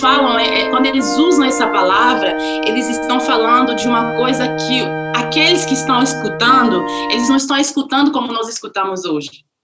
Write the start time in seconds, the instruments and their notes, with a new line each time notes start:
0.00 tuba C4, trombone D#4, horn A4, trumpet C5
0.97 tuba D4, trombone F4, horn A#4, trumpet F5
1.89 trombone D#4, tuba D#4, trumpet G5
3.80 tuba D#3
6.43 tuba D4, trombone F4, trumpet A#5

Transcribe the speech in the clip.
falam, é, é quando eles usam essa palavra, eles estão falando de uma coisa que aqueles que estão escutando, eles não estão escutando como nós escutamos hoje.